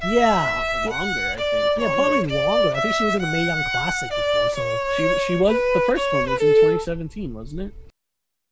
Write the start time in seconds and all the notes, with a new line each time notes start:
0.00 E5
0.90 F#5
1.38 D5
1.79 C#5
2.29 D5
2.74 E5
3.19 F#5
4.10 D5
4.54 C#5
5.48 B4
5.96 C#5
6.27 B4
6.39 A4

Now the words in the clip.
Yeah. longer, I think. Yeah, probably longer. I think she was in the Mae Young Classic before. So she she was the first one was in 2017, wasn't it?